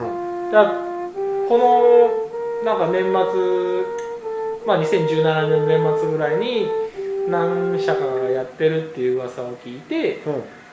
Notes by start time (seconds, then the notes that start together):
0.00 F4
1.13 G4
1.54 A4
2.30 A#4
4.22 A4
4.61 A#4
5.37 A4
6.16 A#4
6.51 A4
6.94 G4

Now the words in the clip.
だからこのなんか年末 まあ2017年の年末ぐらいに 何社かがやってるっていう噂を聞いてうん。